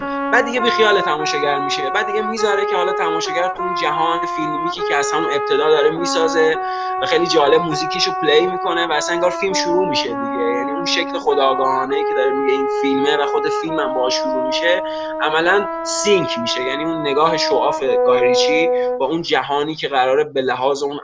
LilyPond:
\new Staff \with { instrumentName = "trombone" } { \time 4/4 \tempo 4 = 101 cis'4 f'4 fis'2 | gis'4. fis'8 f'2 | gis'2 cis'4 fis'4~ | fis'8 f'8 fis'2 e'4 |
d'4 cis'2 fis'4 | gis'2. dis'4~ | dis'2 e'2~ | e'4 dis'4 b2 | }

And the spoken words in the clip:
بعد دیگه بیخیال تماشاگر میشه. بعد دیگه می‌ذاره که حالا تماشاگر تو اون جهان فیلمی که از همون ابتدا داره می‌سازه و خیلی جالب موزیکیشو پلی می‌کنه و اصلا انگار فیلم شروع میشه دیگه. یعنی اون شکل خداگاهانه که داره میگه این فیلمه و خود فیلم هم باهاش شروع میشه عملا sync میشه. یعنی اون نگاه show off گای ریچی با اون جهانی که قراره به لحاظ اون